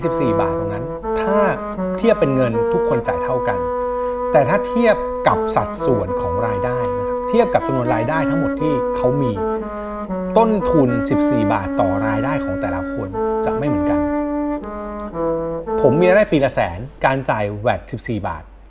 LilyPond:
\new Staff \with { instrumentName = "bassoon" } { \time 4/4 \tempo 4 = 119 e2 a4 gis8 fis8 | gis4 ais4 b2~ | b2~ b8 a8 gis8 e8 | b2. e'8 dis'8 |
cis'4 b4. a8 gis4 | fis4 b8 cis'8 d'4 cis'4~ | cis'2 a4 d'4~ | d'4 gis4 e4 a4 | }